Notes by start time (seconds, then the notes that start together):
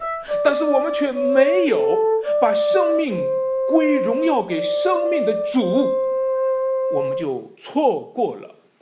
0.00 E5
0.28 D5
1.12 C#5
1.67 A4
2.23 D5
3.08 C5
4.48 D5
5.59 C5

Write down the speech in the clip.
但是我们却没有把生命归荣耀给生命的主，我们就错过了